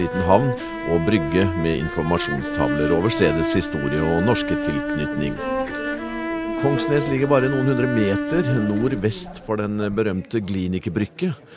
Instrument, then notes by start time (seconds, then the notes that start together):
cello
0.00 B3
0.58 E4
1.78 F4
2.40 D4
3.00 E4
3.59 D4
5.36 C4
5.70 D4
5.97 E4
7.18 D4